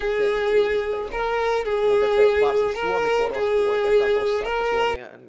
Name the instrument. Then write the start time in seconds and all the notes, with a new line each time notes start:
violin
0.00 G#4
1.11 A#4
1.64 G#4
2.74 A#4
3.34 G#4
4.44 A#4